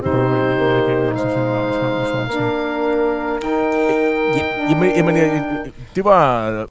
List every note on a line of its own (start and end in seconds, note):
0.00 0.57 C4
0.00 2.28 D#4
0.00 1.15 G4
0.00 1.14 C5
0.57 1.14 A#3
1.14 2.26 G#3
1.14 2.29 C5
1.14 3.41 F5
2.26 3.40 A#3
2.26 3.40 D4
2.26 5.68 A#4
3.40 5.68 D#3
3.40 4.54 D#4
3.40 5.67 G5
4.54 5.67 D4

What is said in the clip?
prøver i, i regeringen også at finde vej frem i forhold til. Jamen, jamen øh, det var...